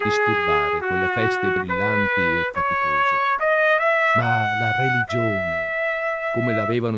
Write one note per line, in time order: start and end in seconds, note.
0.00 0.81 G#4
0.81 1.65 F#4
1.68 2.53 B4
2.54 3.39 C#5
3.39 3.79 D#5
3.79 4.21 E5
4.22 5.06 F#5
5.08 6.75 E5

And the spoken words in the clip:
disturbare quelle feste brillanti e faticose. Ma la religione, come l'avevano